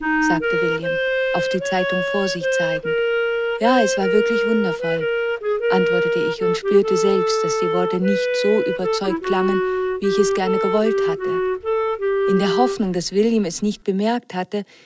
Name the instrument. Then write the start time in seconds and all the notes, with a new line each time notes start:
clarinet
0.00 D#4
0.39 A#4
0.82 C5
1.60 C#5
2.40 C5
2.83 A#4
3.61 C5
4.01 A#4
4.79 B4
4.99 A#4
5.40 G#4
5.59 A#4
6.38 A4
6.62 G4
6.81 A4
8.01 B4
8.81 A4
9.02 G4
9.08 E4
9.21 F#4
10.00 G4
10.41 A4
10.81 G4
11.16 F#4
11.62 A4
11.98 G4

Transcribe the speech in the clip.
sagte William, auf die Zeitung vor sich zeigend. Ja, es war wirklich wundervoll, antwortete ich und spürte selbst, dass die Worte nicht so überzeugt klangen, wie ich es gerne gewollt hatte. In der Hoffnung, dass William es nicht bemerkt hatte,